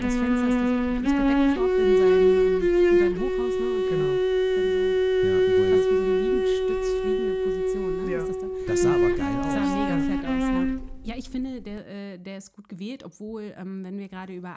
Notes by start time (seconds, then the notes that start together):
0.00 B3
1.04 C#4
1.56 F#4
2.61 F4
3.16 F#4
8.66 F4
9.18 C#4
10.24 C4